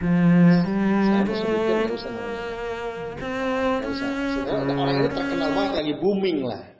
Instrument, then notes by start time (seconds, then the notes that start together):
cello
0.01 F3
0.64 G3
1.26 A3
1.89 A#3
3.20 C4
3.83 C#4
4.50 C#3
5.11 C#4